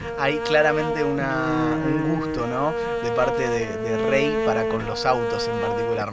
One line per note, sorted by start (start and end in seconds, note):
0.01 1.19 A#3
1.19 2.39 D#3
2.40 3.60 A#3
3.60 4.80 A3
4.81 6.01 A#3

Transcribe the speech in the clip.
Hay claramente una, un gusto, ¿no? De parte de, de Rey para con los autos en particular.